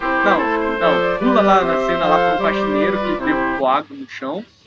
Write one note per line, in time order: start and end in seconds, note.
0.00 0.20 C4
0.00 0.77 E4
0.00 0.38 G4
0.00 0.78 C5
0.20 0.40 B3
0.38 0.80 A3
0.38 0.58 A4
0.60 1.20 C5
0.77 1.20 F3
0.77 1.17 A4
0.77 1.60 D5
1.19 1.60 G3
1.19 1.99 G4
1.19 1.59 B4
1.59 2.00 C4
1.59 2.79 C5
1.59 2.00 E5
2.00 2.38 F3
2.00 2.37 A4
2.00 2.39 F5
2.37 3.17 G3
2.37 2.97 G4
2.37 3.19 D5
2.79 3.19 B4
3.01 3.18 F4
3.17 3.57 C3
3.17 3.58 E4
3.17 3.59 C5
3.24 3.61 G4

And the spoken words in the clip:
Não, não, pula lá na cena lá por um faxineiro que derrubou água no chão.